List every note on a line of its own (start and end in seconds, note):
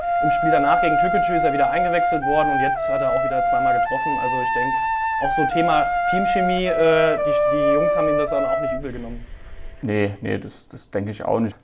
0.00 2.20 F5
2.20 2.75 G5
2.75 3.30 E5
3.30 3.85 F5
3.85 5.22 A5
5.22 5.50 G5
5.50 6.60 F5
6.64 7.17 E5
7.17 8.26 D5
8.26 8.81 E5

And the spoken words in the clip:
im Spiel danach gegen Tükücü, ist er wieder eingewechselt worden und jetzt hat er auch wieder zweimal getroffen. Also ich denke, auch so Thema Teamchemie, äh, die, die Jungs haben ihm das dann auch nicht übel genommen. Nee, nee, das, das denke ich auch nicht.